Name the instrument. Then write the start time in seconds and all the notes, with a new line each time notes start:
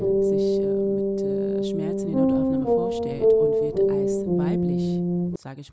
tuba
0.00 G3
2.12 C4
2.64 A#3
3.19 A3
3.74 G3
4.26 F3